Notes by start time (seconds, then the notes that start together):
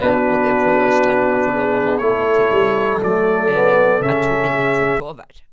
0.00 B3 D4 F#4 B4
1.52 G#4
1.98 A3 E4 A4 C#5
2.51 G3
3.02 F#3 A3 D5
3.52 B3
4.00 C#3 C#4 E5
4.52 G#4